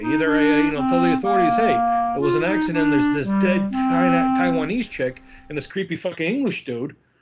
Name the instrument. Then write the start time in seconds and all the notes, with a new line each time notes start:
clarinet
0.00 D#4
0.23 D4
0.74 C4
1.21 A#3
2.19 F4
2.43 D#4
2.70 D4
3.21 G3
3.70 C4